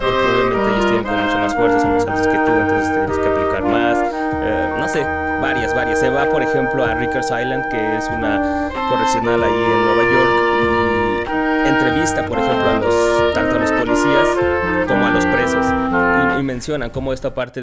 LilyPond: <<
  \new Staff \with { instrumentName = "flute" } { \time 4/4 \tempo 4 = 117 dis''2 f''2 | g''2 dis''4 f''4 | g''1~ | g''1~ |
g''4 a''4 ais''2~ | ais''2 g''2 | f''8 dis''8 d''4 dis''4 d''4 | c''4 ais'2 a'4 | }
  \new Staff \with { instrumentName = "oboe" } { \time 4/4 c''4 ais'4 c''4 ais'4~ | ais'1~ | ais'1~ | ais'1~ |
ais'4 c''4 d''2~ | d''2 ais'2 | c''4 ais'4. a'8 ais'4 | a'4 g'2 f'4 | }
  \new Staff \with { instrumentName = "clarinet" } { \time 4/4 g'4. f'8 dis'4 d'4 | dis'2 g'4 f'4 | dis'1~ | dis'1~ |
dis'2 f'2~ | f'2 dis'2 | c'4 f'4 dis'4 f'4~ | f'8 dis'8 d'4 c'2 | }
  \new Staff \with { instrumentName = "bassoon" } { \time 4/4 c'4 g4 gis4 ais4 | dis2 dis'4 d'4 | dis'2. dis4~ | dis2. dis'4 |
d'4 c'4 ais2~ | ais2 dis'2 | a4 ais4 c'4 d'8 dis'8 | f'8 f8 g8 f8 e4 f4 | }
>>